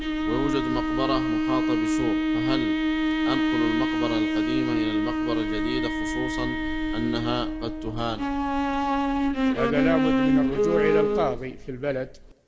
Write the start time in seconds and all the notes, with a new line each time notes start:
0.00 D#4
8.17 C#4
9.34 C4
9.56 A#3
9.73 C4
10.53 G#3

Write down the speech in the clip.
ويوجد مقبرة محاطة بسور. فهل أنقل المقبرة القديمة إلى المقبرة الجديدة خصوصا أنها قد تهان؟ هذا لابد من الرجوع إلى القاضي في البلد.